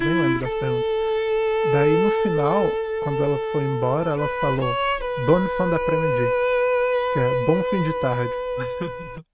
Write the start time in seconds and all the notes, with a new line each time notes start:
0.00 E4
0.44 A4
4.17 B4
4.61 C#5
5.00 B4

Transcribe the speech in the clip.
nem lembro das perguntas. Daí no final, quando ela foi embora, ela falou, bonne fin d'après-midi, que é bom fim de tarde.